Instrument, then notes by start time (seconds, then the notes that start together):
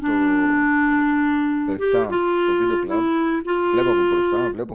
clarinet
0.00 D4
1.78 G4
2.09 F4
2.87 E4
3.45 F4